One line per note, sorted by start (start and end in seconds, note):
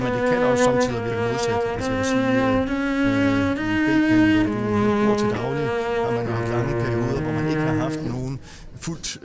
0.00 0.89 B3
0.89 1.79 A#3
1.79 2.67 C4
2.67 3.56 C#4
3.56 4.45 D#4
4.45 5.34 G#3
5.37 6.26 A#3
6.26 7.15 A#2
7.15 8.05 D#3